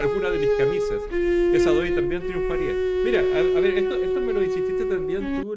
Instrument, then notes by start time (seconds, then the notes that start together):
viola
0.00 G#4
1.10 F4
2.19 F#4
5.19 C#4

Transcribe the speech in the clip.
alguna de mis camisas. Esa doy también triunfaría. Mira, a, ver, esto, esto me lo insististe también tú,